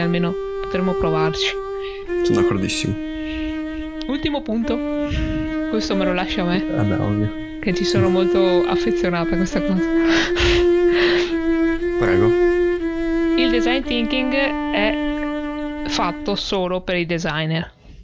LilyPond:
\new Staff \with { instrumentName = "viola" } { \time 4/4 \tempo 4 = 117 g'1 | f'4 dis'2.~ | dis'4 d'4 dis'4. d'8 | dis'2. f'4~ |
f'2 e'8 d'8 e'4 | f'2 e'4 f'4~ | f'4 e'2 d'4~ | d'1 | }